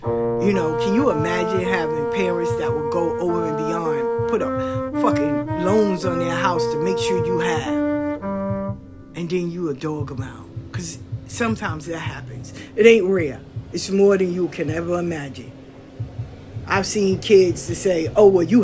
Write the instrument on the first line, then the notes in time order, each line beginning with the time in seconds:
bassoon
0.03 A#2
0.52 A#3
1.08 A3
1.62 A#3
3.27 A3
3.82 A#3
4.37 C4
4.91 D4
5.45 D#4
6.01 C4
6.53 A#3
7.64 D4
8.20 G3
8.72 C4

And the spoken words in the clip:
You know, can you imagine having parents that would go over and beyond, put up fucking loans on their house to make sure you have, and then you a dog out? Because sometimes that happens. It ain't rare. It's more than you can ever imagine. I've seen kids to say, "Oh, well, you